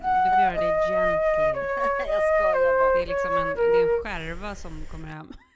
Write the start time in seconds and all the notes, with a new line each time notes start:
0.00 F#5
0.53 D#5
1.54 C#5
2.05 D#5
2.53 C5
3.07 C#5
3.55 A#4